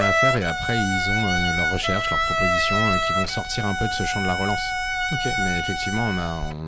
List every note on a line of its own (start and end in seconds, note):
0.00 0.36 E5
0.41 1.82 F#5
1.82 3.27 E5
3.28 6.53 F#5